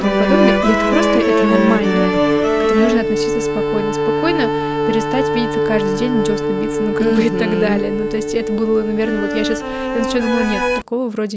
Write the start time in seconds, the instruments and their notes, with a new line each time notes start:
0.00 cello G3, viola G4, violin B4 D5
0.29 viola F4
0.60 cello G#3, viola E4, violin E5
0.91 violin D5
1.20 cello A3, violin A4 C#5
1.49 cello G3
1.81 cello F#3, viola D4, violin D5
2.15 cello D3
2.42 cello A3, violin E5
2.75 viola C#4
3.00 cello D3, viola D4, violin F#5
9.03 cello D4
9.60 cello C4
10.19 cello B3, violin B4 G#5